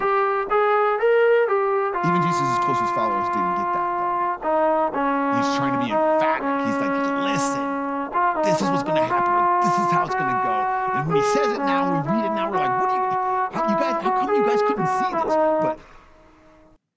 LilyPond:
\new Staff \with { instrumentName = "trombone" } { \time 4/4 \tempo 4 = 122 g'4 gis'4 ais'4 g'4 | f'1~ | f'4 dis'4 cis'2 | dis'4 cis'2.~ |
cis'8 f'8 dis'8 cis'8 dis'8 f'4.~ | f'8 fis'2 gis'4 cis'8~ | cis'8 e'4 fis'2 e'8~ | e'8 fis'8 gis'4 fis'8. e'16 dis'4 | }